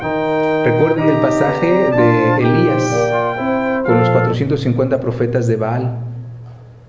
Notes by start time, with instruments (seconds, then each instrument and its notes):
0.00 tuba D#3, trombone D#4, horn A#4, trumpet G5
0.95 tuba D#4, trombone G4, horn D#5, trumpet A#5
1.45 tuba B3
1.58 horn D5
1.69 tuba C4
1.92 tuba D4, trombone F4, trumpet A5
2.16 horn C5
2.40 tuba D#4, trombone G4, horn A#4, trumpet G5
2.66 horn C5
2.89 tuba A#3, horn D5
3.12 trombone F4
3.36 tuba C4, trombone E4, horn C5
3.84 tuba F3, trombone A4, trumpet F5